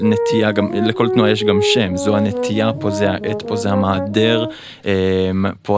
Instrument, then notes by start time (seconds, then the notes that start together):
horn
0.00 A#4
0.46 D#4
0.68 F4
0.91 F#4
1.36 G#4
1.84 C#4
2.28 B3
2.51 C#4
2.75 D#4
3.18 G#3
3.43 A#3
3.64 C4
3.85 C#4
4.10 D#4